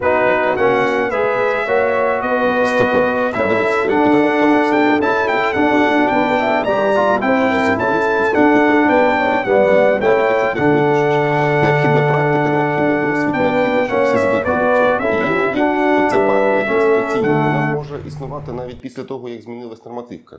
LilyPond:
<<
  \new Staff \with { instrumentName = "trumpet" } { \time 4/4 \tempo 4 = 108 b'4 fis''4 e''2 | dis''2 e''4 fis''4~ | fis''8 g''8 a''8 g''8 fis''4 g''4 | ais''4 g''4 a''4 fis''4 |
g''4 fis''4 g''4 fis''4~ | fis''1 | g''4 fis''8 e''8 d''4 e''4 | fis''4 e''2 fis''4 | }
  \new Staff \with { instrumentName = "horn" } { \time 4/4 fis'2 b'4 cis''4 | b'2 a'2~ | a'2. b'8 e''8 | d''4 c''8 ais'8 a'2 |
b'8 cis''8 d''4 cis''4 a'4~ | a'1 | b'4 cis''4 b'4 a'8 g'8 | fis'4 b'4 a'2 | }
  \new Staff \with { instrumentName = "trombone" } { \time 4/4 dis'4 cis'4 gis'4 fis'4~ | fis'2 e'4 d'4~ | d'4 e'4 d'2 | g'8 f'8 e'2 d'4~ |
d'4 b4 e'4 d'4~ | d'1~ | d'4 cis'4 fis'4 e'4 | d'2 cis'4 a4 | }
  \new Staff \with { instrumentName = "tuba" } { \time 4/4 b4 ais4 gis4 ais4 | b2 cis'4 d'4~ | d'4 cis'4 d'4 b4 | g4 c'4 cis'4 d'4 |
b4 g4 a4 d4~ | d2. d'4 | b4 ais4 b4 cis'4 | d'4 g4 a4 d4 | }
>>